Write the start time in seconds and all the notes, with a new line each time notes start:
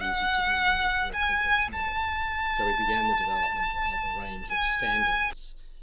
0.00 F#5
1.13 G#5
1.72 A5
4.48 G#5